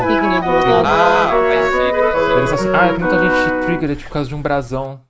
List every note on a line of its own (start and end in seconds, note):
0.00 0.43 E4
0.00 0.45 E4
0.00 0.21 B4
0.00 0.40 G#5
0.22 0.41 C#5
0.40 0.65 B3
0.40 0.85 F#4
0.40 0.83 D#5
0.40 0.83 F#5
0.65 0.85 A#3
0.85 1.28 G#3
0.85 1.27 G#4
0.85 1.28 B4
0.85 1.71 E5
1.28 1.70 A#3
1.28 1.91 F#4
1.28 1.92 C#5
1.70 2.12 B3
1.70 2.13 D#5
1.91 2.01 G#4
1.91 2.56 B4
2.01 2.12 A4
2.12 2.55 E3
2.12 2.57 G#4
2.12 2.98 C#5
2.56 3.00 F#3
2.56 2.78 F#4
2.56 2.99 A#4
2.78 2.98 E4
2.98 3.85 B2
2.98 3.83 D#4
2.98 3.85 F#4
2.98 3.86 B4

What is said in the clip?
a insígnia do, do Ah, a insígnia, insígnia. Eles assim, ah, é muita gente triggered por causa de um brasão.